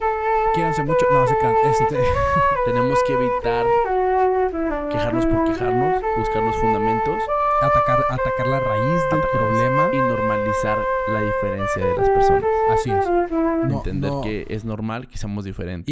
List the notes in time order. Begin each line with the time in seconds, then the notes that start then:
0.01 A4
0.87 B4
1.26 A4
1.93 B4
2.14 C#5
2.55 B4
3.42 A#4
3.84 F#4
4.52 E4
4.70 D4
5.13 E4
5.56 F#4
6.02 A4
7.27 D5
8.16 C5
11.57 D5
11.79 B4
11.97 G4
12.41 A4
12.87 G4
13.05 F4
13.30 E4